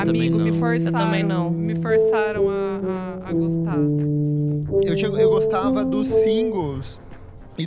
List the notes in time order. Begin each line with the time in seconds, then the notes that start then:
0.00 E3
1.86 A3
2.35 G3
2.80 F#3
3.28 E3
3.69 D3
4.70 G3
5.15 A3
5.62 C4
6.09 A3